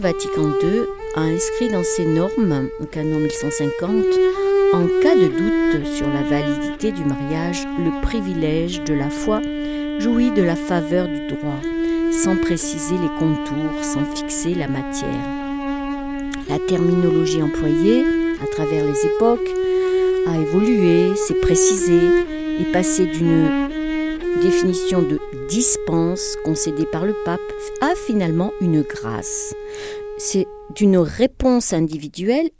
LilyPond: \new Staff \with { instrumentName = "viola" } { \time 4/4 \tempo 4 = 62 g'4 a'2 ais'4 | fis'8 g'8 fis'8 e'8 d'4 cis'4~ | cis'4 d'2. | e'4 d'2 cis'4~ |
cis'4 fis'4 e'4 gis'4 | fis'4 gis'4 fis'8 f'8 dis'4 | cis'8 dis'8 f'8 fis'8 gis'2~ | gis'1 | }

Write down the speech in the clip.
Vatican II a inscrit dans ses normes, canon 1150, en cas de doute sur la validité du mariage, le privilège de la foi jouit de la faveur du droit, sans préciser les contours, sans fixer la matière. La terminologie employée, à travers les époques, a évolué, s'est précisée, et passé d'une définition de dispense concédée par le pape à finalement une grâce. D'une réponse individuelle